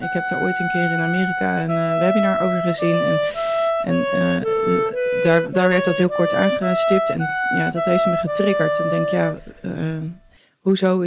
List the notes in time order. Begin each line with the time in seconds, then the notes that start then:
0.00 F#5
1.67 E5
2.77 D5
3.33 E5
3.86 C#5
4.42 A4
4.92 B4
5.52 C#5
6.08 D5
6.60 E5
7.18 F#5
7.73 E5
8.25 D5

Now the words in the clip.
Ik heb daar ooit een keer in Amerika een webinar over gezien en, en daar, daar werd dat heel kort aangestipt en ja, dat heeft me getriggerd. En denk, ja, uh, hoezo